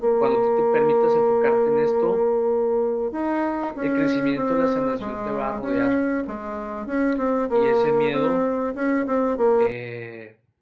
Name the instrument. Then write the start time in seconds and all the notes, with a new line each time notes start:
bassoon
0.00 A#3
3.11 D#4
3.75 C#4
4.36 C4
4.99 G#3
5.61 C#4
6.27 G#3
6.86 C#4
7.17 C4
7.49 A#3
8.11 C4
8.74 C#4
9.06 C4
9.37 A#3